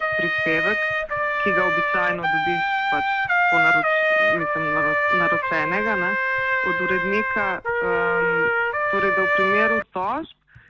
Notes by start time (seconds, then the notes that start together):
0.00 D#5
1.09 D5
2.22 G5
3.28 F5
3.83 D#5
4.39 D5
5.42 C5
7.65 A#4
8.73 D5